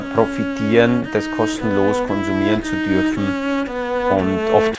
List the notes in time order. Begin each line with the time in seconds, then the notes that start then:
0.00 C#4
1.04 D#4
1.60 B3
2.08 E4
2.61 D#4
3.15 C#4
3.66 B3
4.20 A3